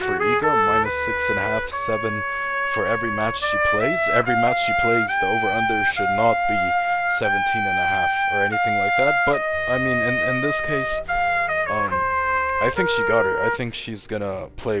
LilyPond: \new Staff \with { instrumentName = "trumpet" } { \time 4/4 \tempo 4 = 141 fis'8 gis'8 a'4 b'2 | cis''1 | d''4 e''4 f''2 | g''2 f''2~ |
f''4 g''2. | f''2 dis''2~ | dis''2 f''4 dis''8 cis''8 | c''2 ais'2 | }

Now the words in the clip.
for Iga minus six and a half, seven for every match she plays. Every match she plays, the over under should not be 17 and a half or anything like that. But I mean, in in this case, um, I think she got her. I think she's gonna play